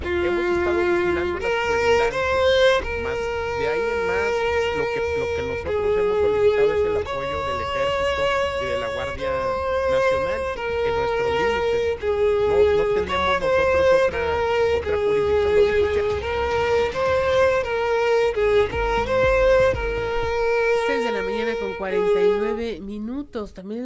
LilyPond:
\new Staff \with { instrumentName = "violin" } { \time 4/4 \tempo 4 = 85 f'2 ais'4 c''4 | ais'1 | gis'2 cis''2~ | cis''4 c''2 ais'4~ |
ais'4 gis'4. cis''8 c''4 | ais'4 gis'2 ais'4 | c''4 ais'4 gis'8 ais'8 c''4 | ais'2. gis'4 | }